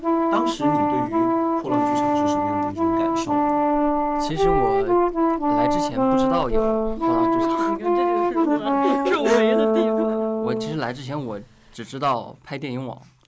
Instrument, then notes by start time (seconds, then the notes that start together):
saxophone
0.00 E4
0.56 D4
1.08 E4
1.65 D4
2.73 E4
3.24 D4
4.34 G4
4.84 F4
5.11 E4
5.38 D4
5.92 C4
6.46 A3
6.97 E4
7.79 F4
8.32 E4
8.45 D4
8.60 C#4
9.15 A3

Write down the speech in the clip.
当时你对于后浪剧场是什么样的一种感受呢？其实我来之前不知道有后浪剧场。你看，这就是我皱眉的地方。我其实来之前我只知道拍电影网，